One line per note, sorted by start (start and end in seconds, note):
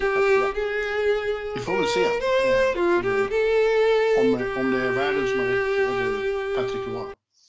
0.00 0.54 G4
0.54 1.64 G#4
1.66 2.20 A#4
2.20 2.75 C5
2.75 3.03 F4
3.03 3.30 G4
3.30 4.37 A4
4.37 7.13 G4